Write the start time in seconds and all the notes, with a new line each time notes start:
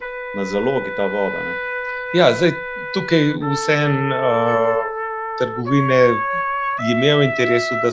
0.01 B4
3.41 A4
5.64 C#5
6.78 E5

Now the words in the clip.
na zalogi ta voda. Ne? Ja, zdaj tukaj vsem uh, trgovine je imel interes, da